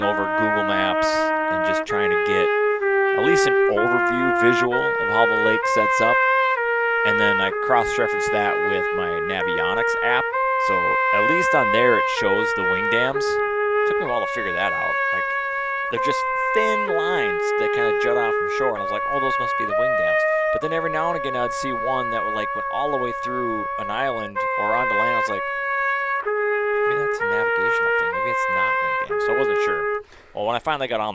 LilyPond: \new Staff \with { instrumentName = "trumpet" } { \time 4/4 \tempo 4 = 64 dis'2 gis'4 g'4 | f'4 ais'4 c''4 ais'4 | gis'2 ais'4 c''4~ | c''4 ais'4 gis'4 cis''4~ |
cis''4 c''4 gis'2 | cis''4 dis''4 cis''2~ | cis''2 c''4 cis''4 | gis'4 ais'4 c''4 gis'4 | }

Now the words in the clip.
over google maps and just trying to get at least an overview visual of how the lake sets up and then I cross reference that with my Navionics app. So at least on there, it shows the wing dams. It took me a while to figure that out. Like, they're just thin lines that kind of jut off from shore. And I was like, oh, those must be the wing dams. But then every now and again, I'd see one that would like went all the way through an island or onto land. I was like, maybe that's a navigational thing. Maybe it's not wing dams. So I wasn't sure. Well, when I finally got on